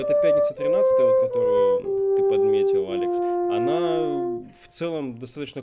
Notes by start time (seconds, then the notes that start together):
0.00 D5
0.57 C5
1.30 B4
1.84 G4
2.87 F4